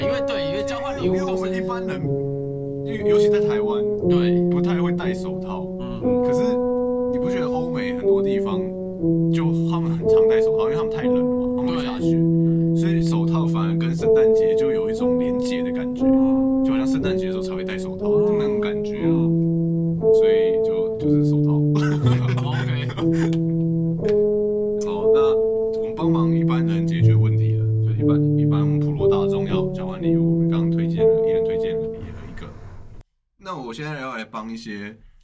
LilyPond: \new Staff \with { instrumentName = "tuba" } { \time 4/4 \tempo 4 = 60 cis'4 fis4 cis4 gis4 | f4 fis4 b2 | g8 fis8 e4 a4 b4 | e2 a4 b4 |
c'4 fis4 gis4 e4 | a4 d4 b,4 e4 | gis4 a4 e4 a,4 | d4 g8 fis8 e4 a4 | }